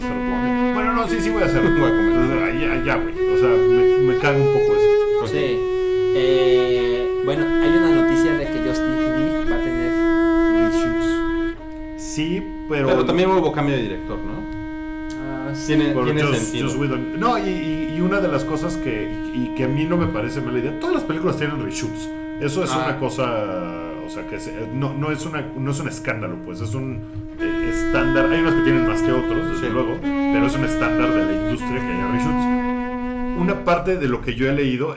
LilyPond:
\new Staff \with { instrumentName = "viola" } { \time 4/4 \tempo 4 = 57 b4 e'2 fis'4 | gis'4 fis'2 e'4 | dis'4 e'2 dis'4~ | dis'1~ |
dis'1~ | dis'1~ | dis'2 e'2~ | e'8 cis'8 dis'4 b2 | }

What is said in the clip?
hacer Bond. Bueno, no, sí, sí voy a hacerlo. Voy a comer sea, ya, ya, güey. O sea, me, me caga un poco eso. Sí. Eh, bueno, hay una noticia de que Justice League va a tener reshoots. Sí, pero. Pero también hubo cambio de director, ¿no? Ah, sí. Tiene, sentido. No, y, y- y una de las cosas que, y, y que a mí no me parece mala idea, todas las películas tienen reshoots. Eso es Ah. una cosa, o sea, que se- no, no, es una, no es un escándalo, pues es un eh, estándar. Hay unas que tienen más que otros, desde Sí. luego, pero es un estándar de la industria que haya reshoots. Una parte de lo que yo he leído